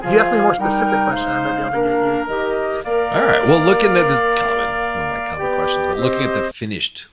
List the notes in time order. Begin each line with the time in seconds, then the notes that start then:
0.00 F3 F4 G#4 F5
0.57 G3 D#4 A#4 G5
1.12 G#3 C5 F5
1.71 A#3 D4 A#4
2.26 D#3 G4 D#5
2.83 A#3 A#4 D5 F5
5.37 B3 G4 G5
5.94 C4 D#5
6.00 C5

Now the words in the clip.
If you ask me a more specific question, I might be able to get you. All right. Well, looking at this common one of my common questions, but looking at the finished